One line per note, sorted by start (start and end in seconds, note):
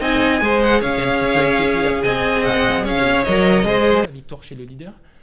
0.00 0.41 C4
0.00 0.41 D#4
0.00 0.41 D#5
0.00 0.62 G#5
0.41 0.81 G#3
0.41 3.25 G#4
0.41 0.80 C5
0.62 0.81 F#5
0.80 2.03 C#4
0.80 2.02 C#5
0.80 2.02 F5
2.02 2.84 C4
2.02 2.84 D#5
2.02 2.43 G#5
2.43 2.84 F#5
2.84 3.25 C#4
2.84 3.65 C#5
2.84 3.23 F5
3.23 3.63 F#3
3.23 3.65 A#4
3.23 4.05 D#5
3.63 4.04 G#3
3.63 4.05 G#4
3.63 4.05 C5